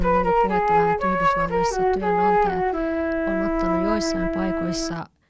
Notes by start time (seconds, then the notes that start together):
0.02 B4
0.23 A#4
0.49 G#4
0.99 C#5
1.50 A#4
1.71 F#4
2.01 G#4
2.47 F#4
2.73 E4